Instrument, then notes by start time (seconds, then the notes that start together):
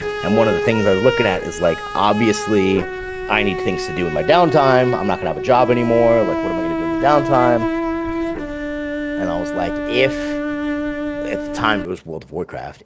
cello
0.01 G#4
0.69 A#4
1.37 G#4
2.80 F#4
5.56 E4
8.38 D4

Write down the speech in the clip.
and one of the things I was looking at is like obviously I need things to do in my downtime. I'm not gonna have a job anymore. Like, what am I gonna do in the downtime? And I was like, if at the time it was World of Warcraft.